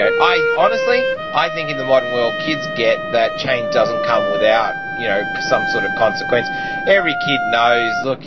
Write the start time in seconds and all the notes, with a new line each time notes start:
0.00 A#4
0.58 C5
1.15 D#5
3.47 D5
4.62 G5
6.94 F5